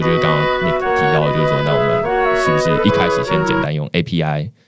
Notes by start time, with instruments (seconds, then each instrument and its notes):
0.00 bassoon B2, clarinet F#4, oboe B4, flute D#5
0.39 bassoon B3
0.61 flute E5
0.80 bassoon A#3, oboe C#5, flute F#5
1.21 bassoon B3, oboe B4, flute D#5
1.63 bassoon G#3, clarinet G#4, flute E5
2.01 bassoon A#3, clarinet F#4, oboe C#5, flute F#5
2.25 flute E5
2.43 bassoon B3, flute D#5
2.64 clarinet G#4, oboe B4
2.75 clarinet A4
2.85 bassoon E3, clarinet G#4, flute C#5
3.26 bassoon F#3, clarinet F#4, oboe A#4
3.44 clarinet E4